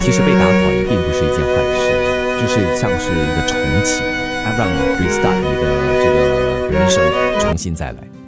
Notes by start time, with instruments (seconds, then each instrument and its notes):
0.00 cello F#3, viola F#4, violin A#4 C#5
0.85 cello B3, violin B4 D#5
2.86 viola D#4, violin F#5
4.55 cello A#3, viola C#4, violin C#5
4.76 violin B4
4.99 cello G#3, viola F#4, violin A#4
5.21 cello F#3
5.41 cello B3, violin B4 D#5
6.70 cello F#3, violin A#4 C#5
6.92 cello A#3, violin C#5
7.12 cello B3, violin D#5
7.33 cello G#3, violin B4
7.44 violin A#4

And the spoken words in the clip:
其实被打垮也并不是一件坏事了，就是像是一个重启嘛，啊，让你 restart 你的这个人生，重新再来。